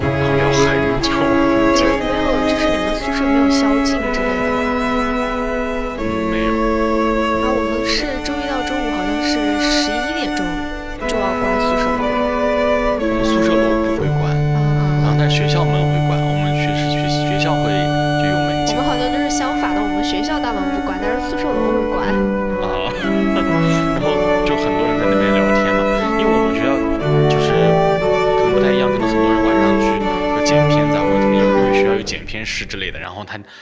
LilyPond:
<<
  \new Staff \with { instrumentName = "violin" } { \time 4/4 \tempo 4 = 60 gis'4 cis''4 dis''4 e''4~ | e''2 cis''2 | fis''2. e''4 | d''4 cis''4 fis''2~ |
fis''1~ | fis''2. e''4 | d''8 e''2~ e''8 d''4~ | d''4 cis''4 d''4 b'4 | }
  \new Staff \with { instrumentName = "flute" } { \time 4/4 e'4 gis'2. | b'2 a'2~ | a'2. b'4~ | b'4 a'2.~ |
a'1~ | a'4 b'2 e'4 | a'4 b'4 a'8 e'8 fis'8 g'8 | a'8 b'8 a'2~ a'8 g'8 | }
  \new Staff \with { instrumentName = "viola" } { \time 4/4 cis'4 e'4 dis'4 cis'4 | b2 e'2 | d'2. b4~ | b4 e'4 d'2~ |
d'1~ | d'2. cis'4 | d'2 cis'4 a4 | fis'4 e'4 d'2 | }
  \new Staff \with { instrumentName = "double bass" } { \time 4/4 cis4 cis'4 c'4 cis'4 | gis2 a2 | d'2. gis4~ | gis4 a4 d2~ |
d2. d'4~ | d'8 cis'8 b8 a8 g8 fis8 g8 e8 | fis4 g4 a4 d8 e8 | fis8 g8 a8 g8 fis8 d8 g4 | }
>>